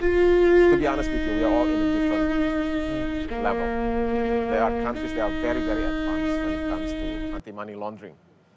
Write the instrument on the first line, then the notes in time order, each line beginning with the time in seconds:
viola
0.00 F4
0.81 D#4
3.29 A#3
4.94 D#4